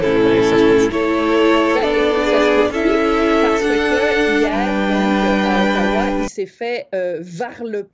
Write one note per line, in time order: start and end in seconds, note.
0.00 0.90 A2
0.00 0.89 C#4
0.00 0.92 E4
0.00 0.90 A4
0.89 1.80 A3
0.89 1.79 E4
0.89 2.24 A4
0.89 1.81 C#5
1.81 2.70 B3
1.81 2.71 D4
1.81 2.71 D5
2.24 2.69 G#4
2.70 3.59 C#4
2.70 3.60 E4
2.70 4.50 A4
2.70 3.60 E5
3.60 6.28 D4
3.60 4.52 D4
3.60 4.50 F#5
4.51 6.28 G3
4.51 6.28 B4
4.51 6.28 G5